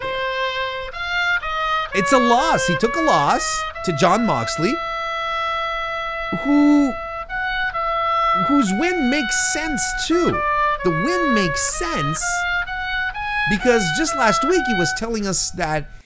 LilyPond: \new Staff \with { instrumentName = "oboe" } { \time 4/4 \tempo 4 = 128 c''2 f''4 dis''4 | cis''4 c''4 cis''4 dis''4 | e''1~ | e''2.~ e''8 fis''8~ |
fis''8 e''2 fis''4.~ | fis''4. e''8 d''4 cis''4~ | cis''4 dis''4 f''4 fis''4 | gis''4 fis''4 e''4 fis''4 | }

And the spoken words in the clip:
there. It's a loss. He took a loss to Jon Moxley, who whose win makes sense too. The win makes sense because just last week he was telling us that